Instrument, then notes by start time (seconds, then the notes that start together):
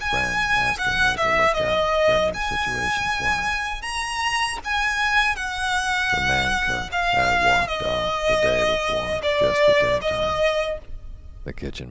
violin
0.00 G#5
0.78 F#5
1.17 E5
1.53 D#5
2.34 G#5
3.81 A#5
4.64 G#5
5.36 F#5
6.92 F5
7.67 D#5
9.22 D5
10.01 D#5